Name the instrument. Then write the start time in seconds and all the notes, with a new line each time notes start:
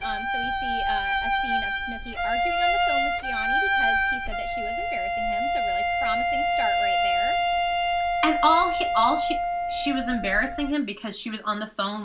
violin
0.00 G5
2.16 F5
3.21 G5
4.31 F5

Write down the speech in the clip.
Um, so we see uh, a scene of Snooki arguing on the phone with Jionni because he said that she was embarrassing him. So really promising start right there. And all he all she she was embarrassing him because she was on the phone